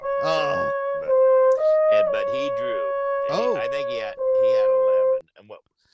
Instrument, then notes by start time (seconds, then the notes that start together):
horn
0.01 C#5
1.06 C5
1.57 D#5
2.07 C#5
4.17 C5